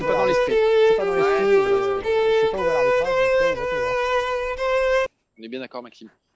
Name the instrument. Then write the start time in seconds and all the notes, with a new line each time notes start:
violin
0.00 B4
0.49 A4
1.00 G4
2.03 A4
2.57 B4
3.04 C5
3.55 B4
4.57 C5